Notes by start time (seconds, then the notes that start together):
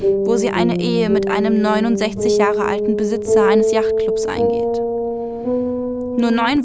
0.00 G3
0.54 F3
1.07 G3
2.16 G#3
3.25 A3
4.35 A#3
5.44 B3